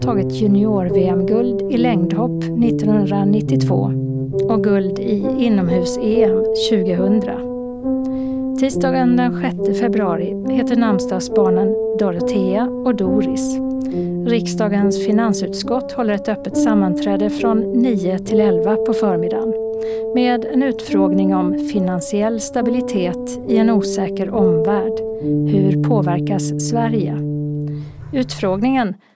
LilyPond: \new Staff \with { instrumentName = "tuba" } { \time 4/4 \tempo 4 = 69 c4 g4 e4 d4 | c4 g4 c'8 b8 a4 | b4 c'4 f4 g4 | c'8 b8 a4 b4 c'4 |
f4 g4 cis'4 d'4 | g4 a2. | d'4 cis'4 b4 g4 | a4 d2. | }